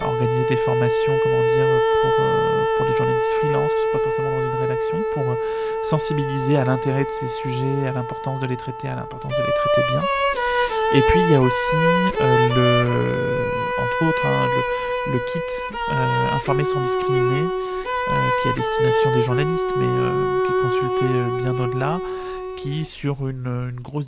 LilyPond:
\new Staff \with { instrumentName = "violin" } { \time 4/4 \tempo 4 = 84 a'1~ | a'1~ | a'1~ | a'4 d''4 cis''8 b'8 a'4 |
b'4 a'8 d''8 b'2~ | b'2 ais'4 fis'4~ | fis'4 b'4 a'4 fis'4~ | fis'1 | }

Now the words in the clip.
organiser des formations, comment dire, pour, euh, pour des journalistes freelance qui ne sont pas forcément dans une rédaction, pour euh, sensibiliser à l'intérêt de ces sujets, à l'importance de les traiter, à l'importance de les traiter bien. Et puis il y a aussi le, entre autres, hein, le, kit informer sans discriminer. qui est à destination des journalistes, mais qui est consulté bien au-delà, qui sur une, une, grosse